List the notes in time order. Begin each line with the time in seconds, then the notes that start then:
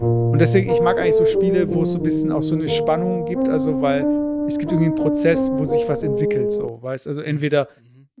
0.00 A#2
0.67 A#3
1.02 A3
1.33 G3
1.70 F3
1.98 D#3
2.67 A#3
3.34 C4
3.99 D4
4.66 D#4
4.98 D4
5.32 C4
5.68 A#3
6.01 G#3